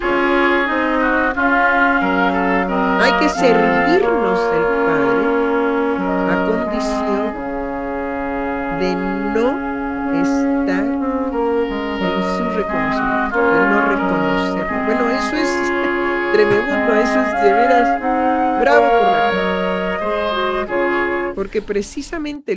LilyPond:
<<
  \new Staff \with { instrumentName = "flute" } { \time 4/4 \tempo 4 = 90 cis''4 dis''4 f''2 | dis''4 f''4 cis''2~ | cis''4 dis''2 f''4~ | f''1~ |
f''2 dis''2 | cis''4 dis''2 cis''4~ | cis''4 dis''4 f''4 fis''4 | f''4 dis''2 cis''4 | }
  \new Staff \with { instrumentName = "oboe" } { \time 4/4 gis'4. fis'8 f'4 ais'8 a'8 | ais'4 a'4 f'2~ | f'4 ais'4 gis'2~ | gis'1~ |
gis'4 ais'2 gis'8 fis'8 | f'4 ais'4 gis'2~ | gis'1 | cis''2 c''4 gis'4 | }
  \new Staff \with { instrumentName = "clarinet" } { \time 4/4 f'4 dis'4 cis'2 | c'8 ais8 c'4 ais4 cis'4~ | cis'2 c'4 cis'4~ | cis'1~ |
cis'2. c'4 | cis'2 c'4 f'4~ | f'4 c'4 cis'4 dis'4 | ais'2 gis'8 fis'8 f'4 | }
  \new Staff \with { instrumentName = "bassoon" } { \time 4/4 cis'4 c'4 cis'4 fis4~ | fis4 f4 ais2~ | ais4 fis4 gis4 cis4~ | cis2. cis'4~ |
cis'8 c'8 ais8 gis8 fis4 gis4 | ais8 gis8 fis4 gis4 cis4~ | cis4 gis4 cis'4 c'4 | ais8 gis8 fis4 gis4 cis4 | }
>>